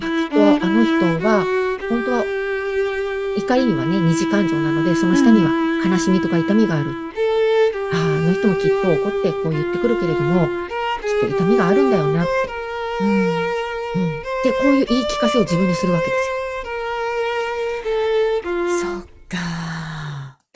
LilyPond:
\new Staff \with { instrumentName = "violin" } { \time 4/4 \tempo 4 = 101 e'8 d'8 e'4 fis'4 g'4~ | g'2 e'2~ | e'1 | a'4 g'2. |
f'2 ais'8 gis'8 g'4~ | g'8 c''8 ais'2. | c''4 d''4 c''2 | ais'2 a'4 f'4 | }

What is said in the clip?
あ、きっとあの人は、本当は、怒りにはね、二次感情なので、その下には悲しみとか痛みがある。あの人もきっと怒ってこう言ってくるけれども、きっと痛みがあるんだよなって。うん。うん。で、こういう言い聞かせを自分にするわけですよ。そっか